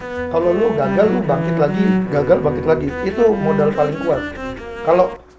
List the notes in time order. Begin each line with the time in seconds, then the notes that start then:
0.00 B3
0.43 A3
0.83 G3
1.02 F#3
1.27 E3
1.67 F#3
2.05 B2
2.89 B3
3.11 A3
3.31 G3
3.74 C4
3.92 C#4
4.14 D4
4.35 C4
4.57 A#3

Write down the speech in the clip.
kalau lu gagal lu bangkit lagi, gagal bangkit lagi. Itu modal paling kuat. Kalau